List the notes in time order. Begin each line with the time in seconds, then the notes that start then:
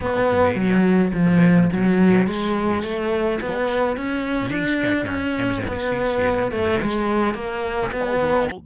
0.00 B3
0.55 F#3
1.13 F3
1.72 F#3
2.26 G#3
2.83 A3
3.41 B3
3.96 C#4
4.50 D4
5.05 C#4
5.67 B3
6.51 A3
6.82 G#3
7.34 A#3
7.92 B3